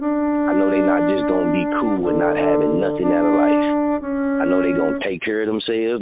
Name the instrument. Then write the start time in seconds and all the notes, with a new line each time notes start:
bassoon
0.00 D4
2.01 D3
3.01 D4
4.00 C#4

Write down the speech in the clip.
I know they not just to be cool and not having nothing out of life. I know they to take care of themselves.